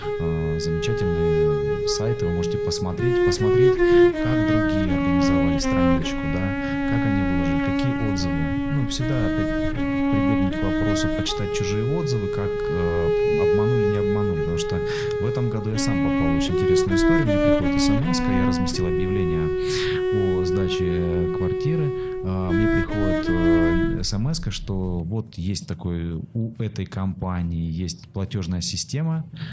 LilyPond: \new Staff \with { instrumentName = "viola" } { \time 4/4 \tempo 4 = 80 gis'1 | f'8 fis'8 f'8 dis'4 cis'4 c'8 | cis'1 | dis'4 cis'4 dis'4 gis'4~ |
gis'1~ | gis'4 cis'4 fis'8 e'8 d'8 cis'8 | b4 fis'2.~ | fis'2 e'8 dis'8 e'4 | }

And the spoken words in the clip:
а, замечательные сайты, вы можете посмотреть, посмотреть, как другие организовали страничку, да, как они выложили, какие отзывы. Ну, всегда опять прибегнуть к вопросу, почитать чужие отзывы, как э, обманули, не обманули. Потому что в этом году я сам попал в очень интересную историю. Мне приходит смс я разместил объявление о сдаче квартиры. Э, мне приходит э, смс что вот есть такой у этой компании есть платежная система,